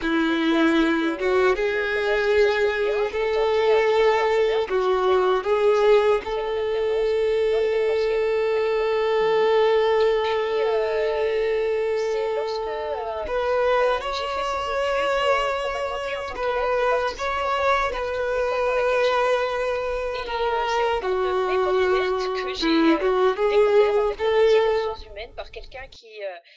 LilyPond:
\new Staff \with { instrumentName = "violin" } { \time 4/4 \tempo 4 = 77 e'4. fis'8 gis'2 | a'2 fis'4 gis'4 | a'1~ | a'1~ |
a'4 b'4 cis''2~ | cis''4 b'4 cis''4 b'4~ | b'2 ais'4 fis'4~ | fis'4 e'8 fis'8 gis'4 a'4 | }